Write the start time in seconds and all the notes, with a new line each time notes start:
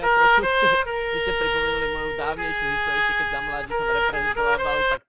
0.02 A#4
0.42 C5
0.85 A#4
2.37 G#4
3.70 A#4
4.13 G#4
4.35 A#4
4.57 C5